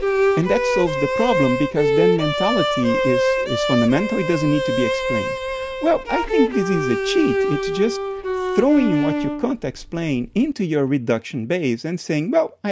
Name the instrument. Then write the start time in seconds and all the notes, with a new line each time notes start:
violin
0.00 G4
0.45 B4
0.86 C5
1.76 A4
2.18 D5
2.83 C5
3.46 D5
3.89 C5
6.05 A#4
6.28 A4
6.52 G4
8.23 F#4
8.66 D4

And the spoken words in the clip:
And that solves the problem because then mentality is, is fundamental. It doesn't need to be explained. Well, I think this is a cheat. It's just throwing what you can't explain into your reduction base and saying, well, I